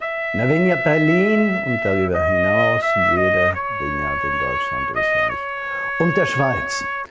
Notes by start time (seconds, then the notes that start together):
0.00 E5
2.13 D#5
2.82 E5
3.17 D#5
3.54 C#5
4.94 D#5
5.29 C#5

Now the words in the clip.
in der Vineyard Berlin und darüber hinaus in jeder Vineyard in Deutschland, Österreich und der Schweiz.